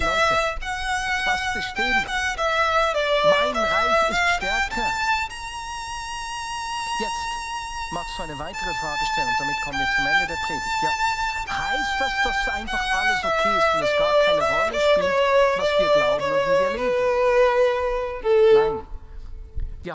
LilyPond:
\new Staff \with { instrumentName = "violin" } { \time 4/4 \tempo 4 = 102 e''4 fis''2 g''8 fis''8 | e''4 d''4 e''4 f''8 g''8 | a''4 ais''2.~ | ais''2~ ais''8 a''4.~ |
a''8 g''4 a''2 g''8~ | g''4. fis''4 e''4 d''8~ | d''8 e''8 d''8 cis''4 d''4 cis''8~ | cis''8 b'2~ b'8 a'4 | }